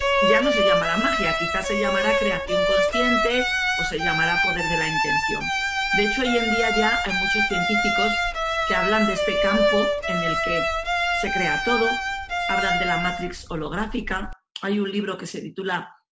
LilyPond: \new Staff \with { instrumentName = "violin" } { \time 4/4 \tempo 4 = 144 cis''4 d''4 e''2 | cis''2 d''4 e''4 | fis''4. g''4. a''4~ | a''4 g''2 f''4~ |
f''4 g''4 f''2 | e''2 d''2 | e''2 f''4 g''4~ | g''4. f''2~ f''8 | }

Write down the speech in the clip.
ya no se llamará magia, quizás se llamará creación consciente o se llamará poder de la intención. De hecho, hoy en día ya hay muchos científicos que hablan de este campo en el que se crea todo, hablan de la matrix holográfica, hay un libro que se titula